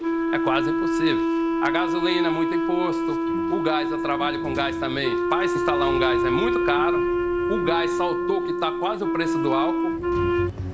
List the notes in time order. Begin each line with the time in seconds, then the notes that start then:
0.00 E4
5.01 F4
9.00 E4
9.99 F4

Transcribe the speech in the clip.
É quase impossível. A gasolina é muito imposto, o gás, eu trabalho com gás também. Para instalar um gás é muito caro. O gás saltou, que está quase o preço do álcool.